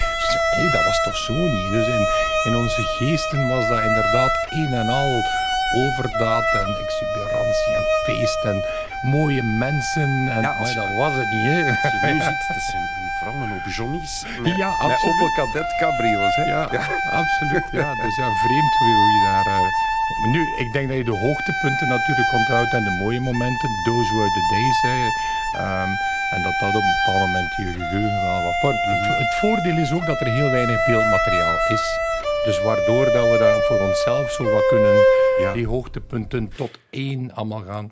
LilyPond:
\new Staff \with { instrumentName = "violin" } { \time 4/4 \tempo 4 = 54 e''4 dis''2 e''4 | fis''4. e''8 dis''2 | g''1~ | g''4 a''4 f''4 g''4 |
a''2. g''4~ | g''4 a''2 g''4~ | g''4 f''2 e''4~ | e''4 d''2 c''4 | }